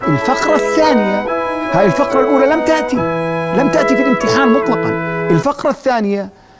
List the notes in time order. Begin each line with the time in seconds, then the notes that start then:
0.00 C#4 E4 G#4 E5
0.20 A4
0.41 G#3 B4
0.82 B3 D#4 F#5
1.25 E4 G#5
1.44 D#4
1.65 C#4 C#5
1.88 B3
2.10 A3 F#5
2.49 B3 D#4 B4
2.94 E3 E4 G#5
3.75 G#3 E5
4.19 A3 C#5
4.39 A4
4.62 E3 B4
5.03 G#4